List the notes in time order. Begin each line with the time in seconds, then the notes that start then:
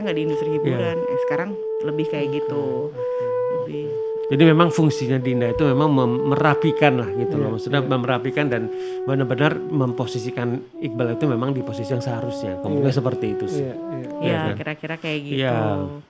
0.00 A4
0.71 B4
1.46 A4
2.94 B4
3.70 A4
5.19 B4
5.92 A4
7.02 G4
7.36 F#4
10.73 E4
11.45 C#4
12.92 F#4
13.70 E4
14.03 D4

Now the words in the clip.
nggak di industri hiburan. Eh, sekarang lebih kayak gitu. Lebih Jadi memang fungsinya Dinda itu memang mem- merapikan lah gitu Iya, loh. Maksudnya merapikan dan benar-benar memposisikan Iqbal itu memang di posisi yang seharusnya. Kemudian Iya. seperti itu sih. Iya, iya. Iya ya kan? kira-kira kayak gitu. Iya.